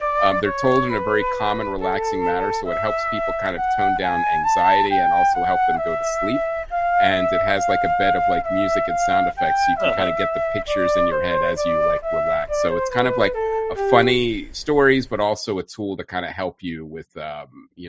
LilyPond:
\new Staff \with { instrumentName = "flute" } { \time 4/4 \tempo 4 = 135 d''4 cis''4 b'2 | a'2 e''2 | fis''4 gis''4 a''4 g''4 | fis''4 e''2 f''4 |
e''4 f''2 e''4 | f''4 g''4 e''2 | d''4 c''4 d''4 e''4 | d''8 c''8 b'4 a'4 g'4 | }